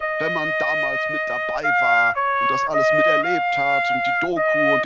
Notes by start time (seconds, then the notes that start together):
0.00 D#5
1.62 F5
2.14 C#5
2.72 D#5
3.23 F5
4.36 D#5